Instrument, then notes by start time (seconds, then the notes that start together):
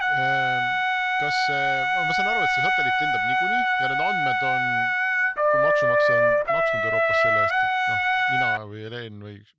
trumpet
0.00 F#5
5.36 D5
6.47 E5
7.50 F#5